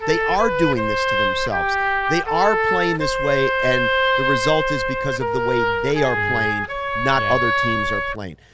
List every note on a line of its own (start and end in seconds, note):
0.00 0.37 A4
0.39 0.76 B4
0.76 1.50 C5
1.51 2.25 G4
2.26 2.99 A4
2.99 5.20 C5
5.20 5.94 A#4
5.94 6.68 G#4
6.68 8.15 C#5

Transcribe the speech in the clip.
They are doing this to themselves. They are playing this way, and the result is because of the way they are mm-hmm. playing, not Yeah. other teams are playing.